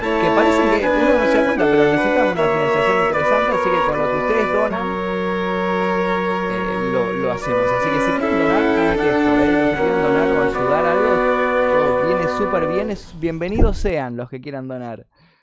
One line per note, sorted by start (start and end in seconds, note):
0.00 0.78 A3
0.00 0.80 E4
0.00 0.80 C#5
0.00 0.79 A5
0.80 1.18 B3
0.80 1.19 D4
0.80 1.57 B4
0.80 1.57 G#5
1.18 1.55 C#4
1.18 1.58 E4
1.55 2.33 D4
1.55 8.19 F#4
1.55 1.96 A4
1.55 2.35 F#5
1.96 2.35 B4
2.35 3.13 A#3
2.35 3.12 C#5
2.35 3.13 E5
3.12 3.94 B3
3.12 3.51 B4
3.12 3.51 D5
3.51 3.91 A#4
3.51 3.90 C#5
3.92 4.69 B2
3.92 4.70 B4
3.92 4.70 D5
4.69 7.41 F#3
4.69 7.42 A#4
4.69 7.40 C#5
7.40 7.80 B3
7.40 8.19 B4
7.40 8.18 D5
7.80 8.97 C#4
8.19 8.95 E4
8.19 9.76 A4
8.19 8.57 E5
8.57 8.76 F#5
8.76 8.96 G5
8.95 9.73 D4
8.95 9.75 D4
8.95 10.53 F#5
9.75 10.52 A#3
9.75 10.53 C#4
9.75 12.90 F#4
10.52 12.86 B3
10.52 12.88 B3
10.52 12.87 D5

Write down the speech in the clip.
que parecen que uno no se da cuenta, pero necesitan una financiación interesante, así que con lo que ustedes donan... Eh, lo, hacemos. Así que si quieren donar, no me quejo. ¿eh? Los que quieran donar o ayudar algo, todo viene súper bien. bienvenidos sean los que quieran donar.